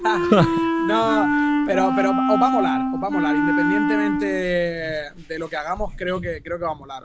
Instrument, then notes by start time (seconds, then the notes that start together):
clarinet
0.00 F4
0.35 E4
1.03 D4
1.69 C4
3.07 D4